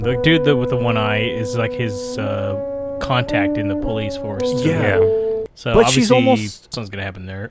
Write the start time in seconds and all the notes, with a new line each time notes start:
0.01 B3
2.18 C#4
3.27 D4
3.82 C#4
4.36 B3
4.91 A3